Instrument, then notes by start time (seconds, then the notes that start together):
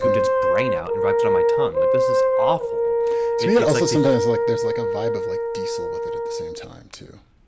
horn
0.00 C5
0.87 A#4
1.73 C5
2.60 A#4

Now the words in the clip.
scooped its brain out and wiped it on my tongue. Like this is awful." To It- me, it also like the- sometimes like there's like a vibe of like diesel with it at the same time too.